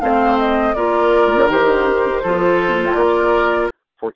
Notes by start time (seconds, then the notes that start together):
0.00 A3 C4 C5 F5
0.38 D#5
0.74 A#3 F4 A#4 D5
1.48 D#3 G4 C5
2.22 F3 F4 A4
2.93 A#3 A#4 D5